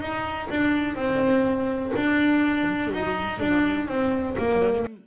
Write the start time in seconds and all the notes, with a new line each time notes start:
0.00 D#4
0.49 D4
0.95 C4
1.95 D4
2.93 D#4
3.39 D4
3.88 C4
4.38 A#3